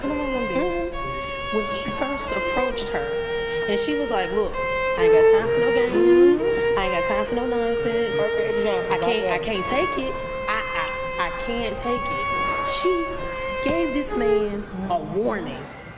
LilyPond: \new Staff \with { instrumentName = "viola" } { \time 4/4 \tempo 4 = 132 c''2 cis''2~ | cis''4 c''4 ais'2~ | ais'2 c''4 a'4 | ais'4 f'4 ais'4 c''4 |
ais'1~ | ais'4 cis''4 c''2~ | c''2 cis''2~ | cis''4 c''2 gis'4 | }